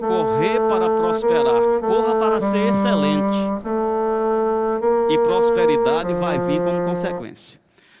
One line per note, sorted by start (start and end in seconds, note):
0.00 1.20 A3
1.21 1.81 A#3
1.81 2.39 A3
2.39 3.59 G3
3.64 4.80 A3
4.80 6.00 A#3
6.01 7.21 F3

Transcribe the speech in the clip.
correr para prosperar, corra para ser excelente e prosperidade vai vir como consequência.